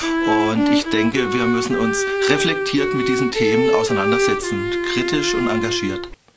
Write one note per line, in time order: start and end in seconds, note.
0.01 0.55 E4
0.55 0.83 D4
0.85 1.12 E4
1.14 1.69 F#4
1.69 2.76 G4
2.76 3.32 F#4
3.33 3.87 A4
3.87 4.42 G4
4.42 6.09 F4